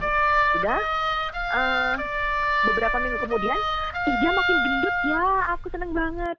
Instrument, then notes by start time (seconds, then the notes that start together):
oboe
0.00 D5
0.67 D#5
1.33 F5
1.97 D5
3.29 D#5
3.93 F5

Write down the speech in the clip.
Hmm, Sudah, eh beberapa minggu kemudian, ih dia makin gendut ya, aku seneng banget.